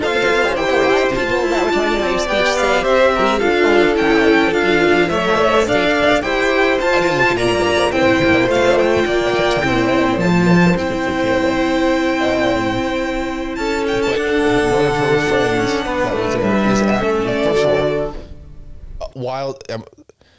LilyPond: <<
  \new Staff \with { instrumentName = "violin" } { \time 4/4 \tempo 4 = 106 f''4 g''4 a''2 | g''8 f''8 e''4 f''4 g''4 | f''4 e''4 f''4 g''4 | a''4 ais''4 g''4 f''8 g''8~ |
g''2 a''4 g''4~ | g''1 | a''8 g''16 a''16 fis''2.~ | fis''4 e''4. d''4. | }
  \new Staff \with { instrumentName = "violin" } { \time 4/4 c''2. d''4~ | d''4 c''8 ais'8 a'2~ | a'4 cis''4 d''4 c''4~ | c''4 d''4 c''2 |
d''4 c''2.~ | c''1 | a'1 | b'2 a'2 | }
  \new Staff \with { instrumentName = "viola" } { \time 4/4 a'4 g'4 f'2 | g'2 f'4 e'4 | f'4 a'2 g'4 | f'2 e'4 f'4~ |
f'4 e'4 f'4 e'4~ | e'1~ | e'4 d'2.~ | d'2 cis'4 fis'4 | }
  \new Staff \with { instrumentName = "cello" } { \time 4/4 f'4 e'4 f'8 e'8 d'8 c'8 | b4 c'4 d'4 cis'4 | d'4 a4 d'4 e'4 | f'4 ais4 c'8 ais8 a4 |
ais4 c'4 f4 c'4~ | c'1 | cis'4 d'4 d4 d'8 cis'8 | b8 a8 g4 a4 d4 | }
>>